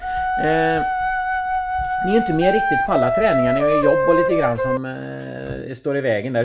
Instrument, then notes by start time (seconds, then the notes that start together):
flute
0.00 F#5
2.39 G5
2.87 E5
3.59 D5
3.82 C5
4.29 D5
4.56 C5